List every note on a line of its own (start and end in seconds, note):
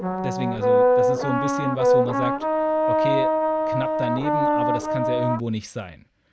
0.00 0.59 F#3
0.59 1.19 B3
1.20 1.77 C#4
1.77 2.07 B3
2.11 2.40 C#4
2.40 4.20 D#4
4.23 4.81 D4
4.81 5.39 D#4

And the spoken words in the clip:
deswegen, also das ist so ein bisschen was, wo man sagt, okay, knapp daneben, aber das kann es ja irgendwo nicht sein.